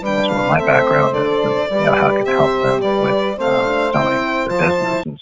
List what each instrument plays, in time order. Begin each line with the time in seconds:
0.00 bassoon G3, horn D4, saxophone B4, violin G5
0.28 violin F5
0.54 bassoon A3, horn C4, saxophone C5, violin E5
1.12 bassoon D3, horn A4, violin D5
1.69 bassoon G3, horn G4, saxophone B4
2.24 bassoon C3, saxophone C5, violin E5
2.81 bassoon G3, saxophone B4, violin D5
3.36 bassoon A3, horn C4, saxophone C5, violin F5
3.64 horn D4
3.92 bassoon C4, horn E4, violin G5
4.48 bassoon F3, horn F4, violin A5
4.77 horn E4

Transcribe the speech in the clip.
you know so what my background is and you know how I can help them with um, selling their business. And